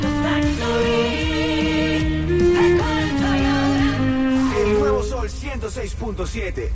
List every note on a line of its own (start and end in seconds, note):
0.00 0.57 D4
0.57 1.13 A#3
1.13 2.27 D#4
2.27 2.84 F4
2.84 3.09 D#4
3.09 3.94 C#4
3.95 4.52 C4
4.52 5.08 G#3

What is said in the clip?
the factory. Headquarter Toyota. El nuevo Sol 106.7,